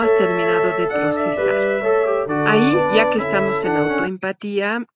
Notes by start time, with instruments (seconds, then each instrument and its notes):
0.00 tuba A3, trombone A4, horn C#5, trumpet E5
0.89 tuba D4, horn D5, trumpet F#5
1.15 trumpet E5
1.36 tuba G3, trombone B4
1.80 tuba A3, trombone A4, horn C#5
2.05 trombone G4
2.26 tuba D3, trombone F#4, horn A4, trumpet D5
2.71 tuba B3, trombone D4, horn B4
3.17 tuba C#4, trombone E4, horn A4, trumpet E5
3.63 tuba D4, trombone D4, trumpet F#5
3.87 trombone C#4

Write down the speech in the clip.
has terminado de procesar. Ahí, ya que estamos en autoempatía,